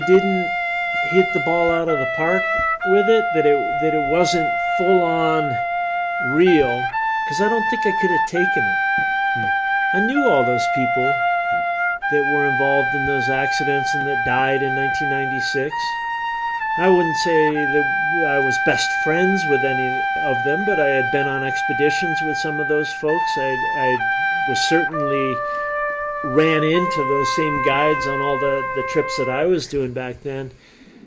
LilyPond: \new Staff \with { instrumentName = "trumpet" } { \time 4/4 \tempo 4 = 65 f''2 e''4 f''4~ | f''2. g''8 a''8~ | a''4 g''2 f''4~ | f''4 g''2.~ |
g''4 ais''4 a''4 g''4~ | g''1~ | g''4 a''4 g''4 d''4~ | d''4 c''2. | }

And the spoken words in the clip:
didn't hit the ball out of the park with it, that it that it wasn't full on real, because I don't think I could have taken it. I knew all those people that were involved in those accidents and that died in 1996. I wouldn't say that I was best friends with any of them, but I had been on expeditions with some of those folks. I, I was certainly ran into those same guides on all the, the trips that I was doing back then.